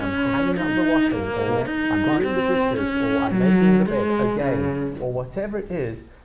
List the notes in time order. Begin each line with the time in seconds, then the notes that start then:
0.00 C#4
0.56 D#4
1.11 A#3
1.65 D#4
2.23 C4
2.76 C#4
3.31 F#3
3.85 G#3
4.39 C#3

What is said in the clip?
I'm hanging up the washing, or Yeah. I'm Quite- doing the dishes, or I'm making the bed again, or whatever it is.